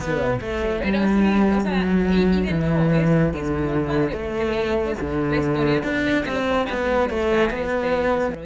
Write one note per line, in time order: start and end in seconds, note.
0.00 0.39 B3
0.40 0.82 A3
0.84 1.64 G3
1.64 2.48 F#3
2.50 3.33 E3
3.33 4.12 D3
4.12 4.95 A3
5.00 5.83 D3
5.83 6.25 D4
6.25 6.67 C4
6.69 7.09 B3
7.09 7.50 A3
7.50 8.33 B3